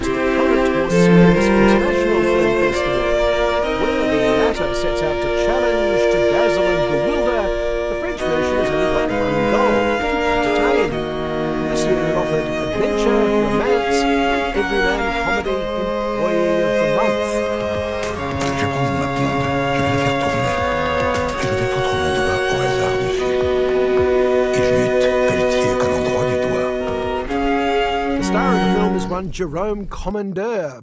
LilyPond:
<<
  \new Staff \with { instrumentName = "violin" } { \time 4/4 \tempo 4 = 66 c''2. d''4 | dis''4 d''2.~ | d''4 dis''4 f''2 | dis''2. f''4 |
fis''8 f''8 dis''2. | f''2.~ f''8 fis''8~ | fis''4. dis''2~ dis''8~ | dis''2 f''4 fis''4 | }
  \new Staff \with { instrumentName = "violin" } { \time 4/4 g'4 a'8 ais'8 c''4. ais'8~ | ais'8 a'8 ais'2.~ | ais'4 fis'4 b'4 ais'8 gis'8 | fis'2 gis'2 |
ais'4 c''2. | cis''1~ | cis''4. b'2~ b'8~ | b'4. ais'8 gis'4 ais'4 | }
  \new Staff \with { instrumentName = "viola" } { \time 4/4 e'4 f'2. | dis'4 f'2.~ | f'4 dis'2 d'4 | ais2 c'4 cis'4~ |
cis'4 gis'2.~ | gis'2.~ gis'8 fis'8~ | fis'1~ | fis'2 cis'2 | }
  \new Staff \with { instrumentName = "cello" } { \time 4/4 c'4 f8 g8 a4 ais4 | c'4 ais2.~ | ais4 b8 ais8 gis4 ais4 | dis2 gis4 cis'4 |
ais4 gis2. | cis2~ cis8 b4 ais8~ | ais4. b2~ b8~ | b2 cis'4 fis4 | }
>>